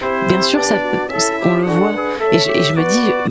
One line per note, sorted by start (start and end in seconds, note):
0.00 0.56 C4
0.00 0.54 E4
0.00 0.82 G4
0.00 0.56 C5
0.54 1.08 B3
0.54 1.09 D4
0.54 1.08 D5
0.82 1.09 F#4
1.08 1.63 C#4
1.08 1.65 E4
1.08 1.40 A4
1.08 1.62 E5
1.40 1.66 G4
1.62 2.17 D4
1.62 1.94 F#4
1.62 1.93 A4
1.62 2.18 F#5
1.93 2.19 G#4
1.93 2.21 B4
2.17 2.72 A3
2.17 2.46 A4
2.17 2.75 E5
2.23 2.76 C#5
2.47 2.75 G4
2.75 3.27 B3
2.75 3.27 F#4
2.75 3.27 B4
2.75 3.27 D5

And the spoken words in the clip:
bien sûr, ça, on le voit. Et je, et je me dis,